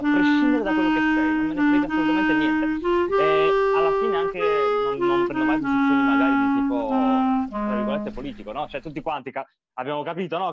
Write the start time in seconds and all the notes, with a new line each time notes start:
0.00 D4
0.63 D#4
1.54 D4
1.86 D#4
2.81 F4
3.08 G4
4.37 G#4
4.97 F4
5.30 D#4
5.60 C#4
6.86 C4
7.48 G#3